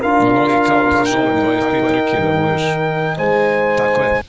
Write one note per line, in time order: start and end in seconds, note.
0.00 1.09 D4
0.00 1.07 F4
0.00 3.16 A#4
0.00 1.05 F5
1.05 4.21 D#4
1.05 2.14 D#4
1.05 3.16 G5
2.15 3.17 D#3
3.17 4.21 G#3
3.17 4.21 C5
3.17 4.21 G#5